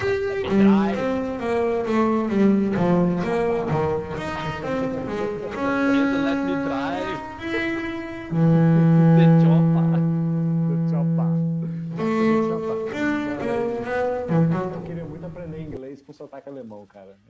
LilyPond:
\new Staff \with { instrumentName = "double bass" } { \time 4/4 \tempo 4 = 130 g'4 g4 c'4 ais4 | a4 g4 f4 ais4 | dis4 dis'4 c'4 gis4 | cis'2. dis'4 |
e'2 e2~ | e1~ | e2 a2 | d'4 ais4 b4 e8 fis8 | }